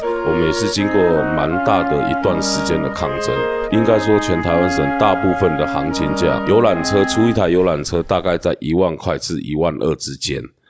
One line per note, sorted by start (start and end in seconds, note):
0.00 0.74 A#3
0.00 0.74 F4
0.00 0.75 A#4
0.00 0.75 C#5
0.74 1.49 C4
0.74 1.47 D#4
0.74 1.13 G#4
0.74 1.49 D#5
1.14 1.49 F#4
1.47 2.95 C#4
1.47 2.22 C#4
1.47 2.21 F4
1.47 2.23 F5
2.21 2.96 G3
2.21 2.95 A#4
2.21 4.44 D#5
2.96 3.33 G#3
2.96 3.69 G#4
2.96 3.70 C5
3.33 3.70 A#3
3.69 4.06 C4
3.69 4.43 D#4
3.69 5.89 G#4
4.06 4.44 G#3
4.44 6.67 C#4
4.44 5.94 C#4
4.44 5.90 F5
5.89 6.63 A#4
5.89 7.38 D#5
5.95 6.68 G3
6.66 7.42 G#3
6.66 7.43 C4
6.66 7.40 G#4